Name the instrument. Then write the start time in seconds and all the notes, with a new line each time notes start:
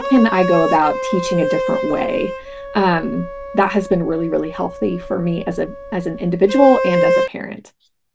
violin
0.00 C#5
0.81 C5
2.44 C#5
6.48 C5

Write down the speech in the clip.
can I go about teaching a different way? Um, that has been really, really healthy for me as a as an individual and as a parent.